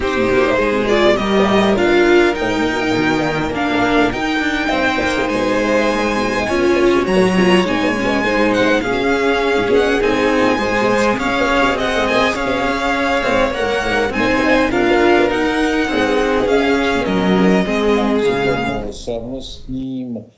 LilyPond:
<<
  \new Staff \with { instrumentName = "violin" } { \time 4/4 \tempo 4 = 102 c''4. d''8 dis''4 f''4 | g''2 f''4 g''4~ | g''4 gis''2. | ais''4 gis''4. fis''8 f''4~ |
f''8 fis''8 gis''2 f''4 | fis''8 gis''8 f''2 fis''4 | gis''4 f''4 fis''2 | f''4 dis''2 f''4 | }
  \new Staff \with { instrumentName = "violin" } { \time 4/4 g'4 gis'4 ais'2~ | ais'1 | c''2. cis''4~ | cis''2 c''4 gis'4~ |
gis'2 c''4 cis''4 | dis''4 cis''2. | c''4 ais'2 gis'4~ | gis'4 ais'4 gis'2 | }
  \new Staff \with { instrumentName = "viola" } { \time 4/4 dis'4. f'8 g'4 f'4 | dis'2 d'4 dis'4~ | dis'2. f'4 | fis'8 f'8 dis'8 cis'8 dis'4 cis'4~ |
cis'4 dis'4 gis'2~ | gis'2. ais'4 | dis'4 f'4 dis'2 | cis'2 c'4 gis4 | }
  \new Staff \with { instrumentName = "cello" } { \time 4/4 c'8 ais8 gis4 g4 d'4 | dis'4 dis4 ais4 dis'8 d'8 | c'8 ais8 gis2 cis'4 | fis4 gis2 cis'4~ |
cis'4 c'4 gis4 cis'4 | c'4 cis'4. c'8 ais4 | c'4 d'4 dis'4 c'4 | cis'4 fis4 gis4 cis4 | }
>>